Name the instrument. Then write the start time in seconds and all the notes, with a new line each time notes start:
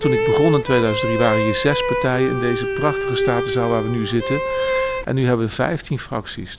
violin
0.00 A4
0.64 B4
0.84 C5
1.66 B4
2.11 G4
4.19 C5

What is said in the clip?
Toen ik begon in 2003 waren hier zes partijen in deze prachtige statenzaal waar we nu zitten. En nu hebben we 15 fracties.